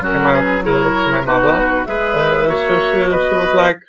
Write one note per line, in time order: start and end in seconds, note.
0.00 1.22 F#3
0.00 0.62 C#4
0.00 0.33 F#4
0.00 0.32 A#4
0.32 0.63 G#4
0.32 0.62 B4
0.62 1.23 E4
0.62 1.26 A#4
0.62 1.24 C#5
1.24 1.85 B2
1.24 1.85 D#4
1.24 1.87 F#4
1.24 1.85 B4
1.85 2.47 G#3
1.85 2.46 G#4
1.85 2.49 B4
1.85 3.07 E5
2.46 3.08 A#3
2.46 3.68 F#4
2.46 3.10 C#5
3.09 3.70 B3
3.09 3.70 B4
3.09 3.70 D#5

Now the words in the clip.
came out to, to my mother, uh, she, she she was like,